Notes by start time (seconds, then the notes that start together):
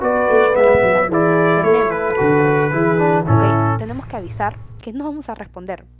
0.00 B3 F#4 B4 D5
0.28 A3
0.51 G#3 B3 E5
0.82 F#3
1.08 E3 E4 G#4 D5
1.63 A3 A4 C#5
1.90 B4
2.17 D3 F#4
2.71 E3 E4 G#4
2.98 D4
3.23 A2 C#4 E4 A4